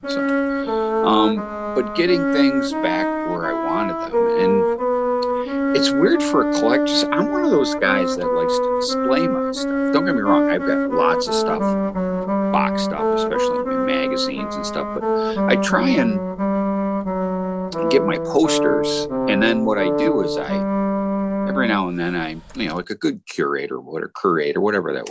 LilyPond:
\new Staff \with { instrumentName = "bassoon" } { \time 4/4 \tempo 4 = 88 cis'4 a4 gis4 cis'4 | dis'4 e'4 ais4 b4 | cis'4 d'2~ d'8 c'8 | b4 c'4 cis'4 d'8 cis'8 |
b8 a8 g8 fis8 g4 a8 b8 | c'4 gis4 a8 g8 fis4 | g4 fis4 e4 d4 | c4 d4 g2 | }